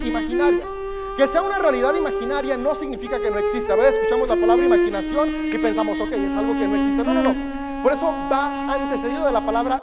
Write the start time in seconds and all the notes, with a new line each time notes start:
0.00 D#4
0.30 F4
0.62 G4
3.05 G#4
3.65 A4
4.29 F4
4.90 D#4
6.13 C#4
7.04 C4
7.33 C#4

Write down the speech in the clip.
imaginarias. Que sea una realidad imaginaria no significa que no exista. A veces escuchamos la palabra imaginación y pensamos, ok, es algo que no existe. No, no, no. Por eso va antecedido de la palabra